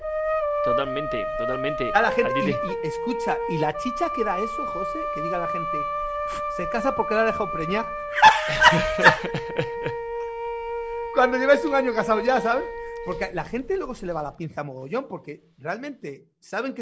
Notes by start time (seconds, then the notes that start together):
0.00 D#5
0.41 D5
0.83 D#5
2.06 C5
2.50 D5
2.67 A#4
3.72 D5
8.33 D#5
9.18 A#4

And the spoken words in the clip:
Totalmente, totalmente. la gente, y, escucha, y la chicha que da eso, José, que diga la gente, se casa porque la ha dejado preñar. Cuando lleváis un año casado ya, ¿sabes? Porque la gente luego se le va la pinza a mogollón, porque realmente saben que